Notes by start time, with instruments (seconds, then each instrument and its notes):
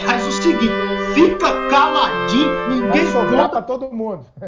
0.00 bassoon G3, clarinet G4, oboe B4, flute D5
1.39 bassoon C4, oboe C5, flute D#5
1.74 flute D5
2.07 bassoon F3, clarinet A4
2.75 bassoon G3, clarinet G4, oboe B4
3.16 clarinet F4